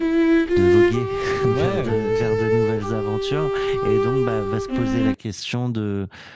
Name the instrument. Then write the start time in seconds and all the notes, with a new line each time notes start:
viola
0.00 E4
0.48 F4
0.92 G4
1.87 A4
2.81 G4
4.69 C4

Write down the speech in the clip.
de voguer vers, de, vers de nouvelles aventures. Et donc, bah, va se poser la question de